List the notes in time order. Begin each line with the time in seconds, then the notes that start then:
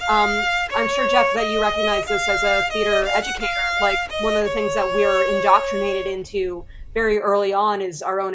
0.00 F5
0.70 C#5
1.37 D#5
2.07 F5
2.70 D#5
3.05 F5
3.22 F#5
3.40 F5
4.10 D#5
4.44 C#5